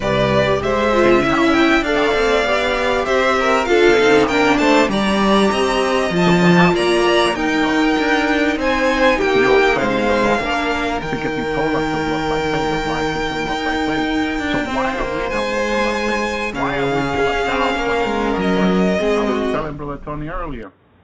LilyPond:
<<
  \new Staff \with { instrumentName = "violin" } { \time 4/4 \tempo 4 = 98 d''4 e''4. g''8 f''4~ | f''4 e''4 f''4 g''8 a''8 | ais''2 a''4 ais''4 | g''2 gis''4 g''4 |
f''2 g''2~ | g''1~ | g''4 gis''2 f''4~ | f''2 dis''2 | }
  \new Staff \with { instrumentName = "violin" } { \time 4/4 b'4 c''4 e''4 d''4~ | d''4 c''8 ais'8 a'4 ais'8 c''8 | d''4 dis''2 d''4 | ais'2 c''4 g'4 |
c''4 ais'2.~ | ais'1 | c''2. gis'4~ | gis'4 ais'2 gis'8 fis'8 | }
  \new Staff \with { instrumentName = "viola" } { \time 4/4 g'4. f'8 e'4 a'4 | g'2 f'8 dis'8 d'4 | g'2 f'2 | dis'1~ |
dis'4 d'4 dis'2~ | dis'1~ | dis'2. cis'4~ | cis'2. c'4 | }
  \new Staff \with { instrumentName = "cello" } { \time 4/4 c,4 gis4 cis'4 d'8 c'8 | b4 c'4 d'8 c'8 ais8 a8 | g4 c'4 f4 ais4 | dis'4 d'4 c'4 ais4 |
gis4 ais4 dis2~ | dis2 dis'4. d'8 | c'8 ais8 gis2 cis4 | cis'8 c'8 ais8 gis8 fis4 gis4 | }
>>